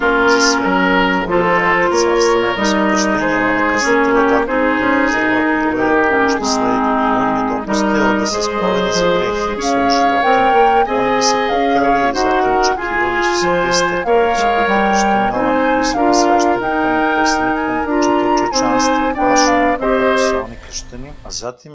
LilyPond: <<
  \new Staff \with { instrumentName = "flute" } { \time 4/4 \tempo 4 = 94 ais'2 c''4 cis''4 | dis''4 c''4 cis''4 c''4 | ais'2 gis'2 | dis''2. f''4 |
g''4 gis''4 f''4 fis''4 | gis''2 f''4 g''4 | gis''4 f''4 g''4. gis''8 | ais''4 gis''4 g''8 f''8 dis''4 | }
  \new Staff \with { instrumentName = "oboe" } { \time 4/4 f'4 ais'4 a'4 ais'4~ | ais'4 gis'4. g'8 gis'4~ | gis'4 g'4 dis'2 | ais'4 c''2 cis''4~ |
cis''4 dis''4. cis''8 c''8 ais'8 | gis'4 c''4 cis''2 | c''4 ais'2.~ | ais'4 c''4 d''4 c''4 | }
  \new Staff \with { instrumentName = "clarinet" } { \time 4/4 cis'2 f'2 | dis'2 cis'4 dis'4~ | dis'4. cis'8 c'2 | dis'4 gis'2. |
ais'4 gis'2 fis'4 | f'2 ais'2 | dis'4 f'4 dis'2 | f'4 dis'4 d'4 g'4 | }
  \new Staff \with { instrumentName = "bassoon" } { \time 4/4 ais4 fis4 f4 ais4 | g4 gis4 ais4 c'8 cis'8 | dis'4 dis4 gis2 | g4 gis8 fis8 f8 gis8 cis'4 |
c'8 ais8 c'4 cis'4 dis'4 | f'4 f4 ais8 gis8 g4 | c'4 d'4 dis'2 | d'4 c'4 b4 c'4 | }
>>